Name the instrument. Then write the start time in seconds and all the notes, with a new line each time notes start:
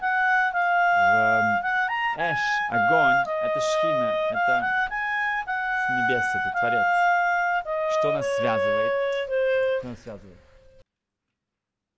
clarinet
0.00 F#5
0.52 F5
1.62 F#5
1.88 A#5
2.18 G#5
2.71 F5
3.25 D#5
4.33 F5
4.60 F#5
4.89 G#5
5.46 F#5
6.53 F5
7.64 D#5
8.18 C#5
9.28 C5